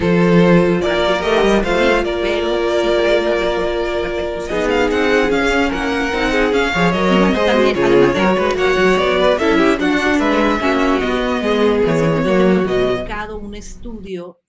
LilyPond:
<<
  \new Staff \with { instrumentName = "violin" } { \time 4/4 \tempo 4 = 147 c''2 d''4 dis''4 | f''4 d''2.~ | d''2. dis''8 f''8 | fis''4 f''4 fis''2 |
f''4 dis''2 cis''4~ | cis''4 fis''4 d''4 e''4 | fis''4 e''2 dis''4~ | dis''4 cis''2 dis''4 | }
  \new Staff \with { instrumentName = "violin" } { \time 4/4 a'2 ais'2 | c''4 ais'2.~ | ais'2. gis'4~ | gis'2 ais'4. gis'8~ |
gis'8 cis''4. c''4 gis'4 | ais'8 b'8 cis''4. b'8 a'8 g'8 | fis'4 b'4 fis'2 | gis'2 fis'2 | }
  \new Staff \with { instrumentName = "viola" } { \time 4/4 f'2. g'4 | f'1~ | f'2. dis'4~ | dis'4 cis'2 dis'4 |
cis'8 gis'8 ais'4 gis'8 fis'8 f'4 | fis'2. e'4 | d'2 cis'4 b4~ | b2 ais4 fis4 | }
  \new Staff \with { instrumentName = "cello" } { \time 4/4 f2 ais4 a8 g8 | a4 ais2.~ | ais2. b4 | c'4 cis'4 ais4 c'4 |
cis'8 f8 fis4 gis4 cis4 | fis8 gis8 ais8 fis8 b4 cis'4 | d'4 gis4 ais4 b4 | gis4 e4 fis4 b,4 | }
>>